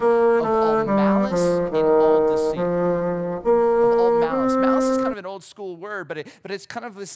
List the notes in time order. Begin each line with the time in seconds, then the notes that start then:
0.00 A#3
0.42 A3
0.85 G3
1.29 F3
1.70 D#3
2.55 F3
3.44 A#3
4.29 C4